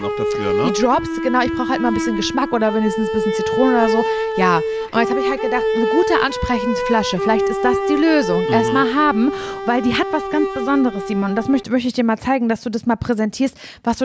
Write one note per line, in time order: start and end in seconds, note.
0.00 0.90 G#4
0.91 2.64 E4
2.64 4.88 A4
4.93 5.37 G4
5.37 6.26 A4
6.28 7.16 B4
7.16 8.05 G4
8.05 8.95 A4
8.96 11.63 G4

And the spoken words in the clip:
noch dafür, ne? die Drops, genau, ich brauche halt mal ein bisschen Geschmack oder wenigstens ein bisschen Zitrone oder so. Ja, und jetzt habe ich halt gedacht, eine gute ansprechende Flasche, vielleicht ist das die Lösung. Mhm. Erstmal haben, weil die hat was ganz Besonderes, Simon. Und das möchte, möchte ich dir mal zeigen, dass du das mal präsentierst, was du